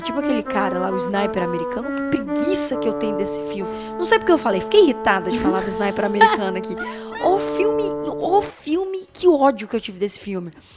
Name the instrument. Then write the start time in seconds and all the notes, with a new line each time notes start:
bassoon
0.00 E4
0.20 D4
0.45 C4
0.88 B3
1.13 A3
1.34 B3
1.80 C#4
2.26 D4
2.70 D3
3.58 A3
7.17 D3